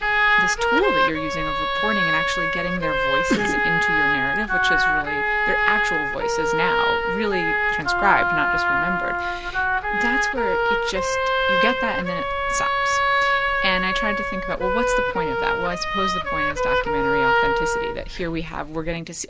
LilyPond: \new Staff \with { instrumentName = "oboe" } { \time 4/4 \tempo 4 = 107 gis'4 ais'8 c''8 cis''2~ | cis''4 c''4 gis'2 | fis'4 gis'2 ais'4~ | ais'4 gis'4 f'2~ |
f'4 fis'8 gis'4 ais'4 c''8~ | c''4. cis''2~ cis''8~ | cis''2 b'4 ais'4 | dis''4 cis''8 b'8 ais'2 | }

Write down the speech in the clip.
this tool that you're using of reporting and actually getting their voices into your narrative, which is really their actual voices now, really transcribed, not just remembered. That's where it just, you get that and then it stops. And I tried to think about, well, what's the point of that? Well, I suppose the point is documentary authenticity. That here we have, we're getting to see.